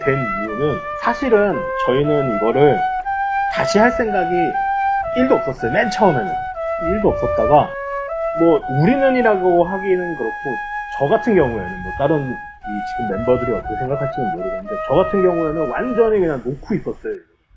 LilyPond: \new Staff \with { instrumentName = "flute" } { \time 4/4 \tempo 4 = 119 e''4 d''2 c''4 | e''4 fis''4 g''4 e''4 | fis''4 g''4 e''4 fis''4~ | fis''4 e''4 d''4 cis''4 |
e''4 fis''2 gis''4~ | gis''1~ | gis''4 fis''4 e''4 fis''8 e''8 | fis''8 e''8 dis''2. | }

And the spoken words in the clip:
된 이유는 사실은 저희는 이거를 다시 할 생각이 1도 없었어요. 맨 처음에는 1도 없었다가 뭐 우리는이라고 하기는 그렇고 저 같은 경우에는 뭐 다른 이 지금 멤버들이 어떻게 생각할지는 모르겠는데 저 같은 경우에는 완전히 그냥 놓고 있었어요.